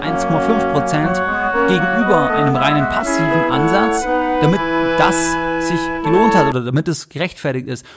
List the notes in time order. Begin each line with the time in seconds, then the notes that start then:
0.00 F#2 A#3 C#4 F#4
1.01 F#3 F#4 C#5
1.26 G#3 B3
1.52 A#3 C#4
1.75 F#3 A#3
1.99 B3 D#5
2.27 A3
2.51 G#3 E4 E5
2.79 F#4
3.01 C#4 E4 G#4
3.28 B3
3.50 A3 C#5 F#5
4.00 B3 D#4 B4
4.51 E3 E4 G#5
6.01 A3 C#5 A5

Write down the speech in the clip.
1,5 Prozent gegenüber einem reinen passiven Ansatz, damit das sich gelohnt hat oder damit es gerechtfertigt ist.